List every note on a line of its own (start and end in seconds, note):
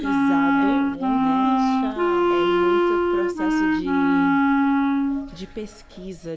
0.00 0.95 C#4
0.98 1.94 C4
1.95 3.33 F4
3.33 3.81 D#4
3.82 5.25 C#4